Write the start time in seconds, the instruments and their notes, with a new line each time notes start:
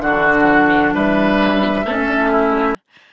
0.00 bassoon D3, clarinet D4, oboe F#4, flute F#5
0.93 bassoon G3, oboe B4, flute E5
1.84 bassoon A3, clarinet C#4, oboe A4
2.31 oboe E4